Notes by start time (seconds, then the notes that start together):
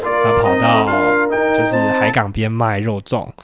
0.00 A#3 F4 A#4 D5
0.43 C4 D#4 D#5
0.71 A4
0.86 D4 F4 A#4 F5
1.29 D#4 G5
1.70 C4 C5 A5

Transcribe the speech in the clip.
啊，跑到。就是海港边卖肉粽，